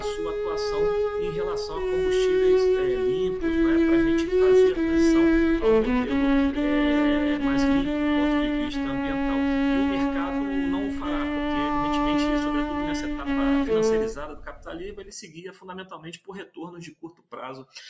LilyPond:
\new Staff \with { instrumentName = "viola" } { \time 4/4 \tempo 4 = 136 gis'1 | fis'2.~ fis'8. e'16~ | e'4.~ e'16 fis'4 e'4~ e'16~ | e'8. a8 b8 cis'4 d'4~ d'16~ |
d'8. cis'4 d'2 cis'16~ | cis'1~ | cis'4 d'2.~ | d'2 cis'4 a4 | }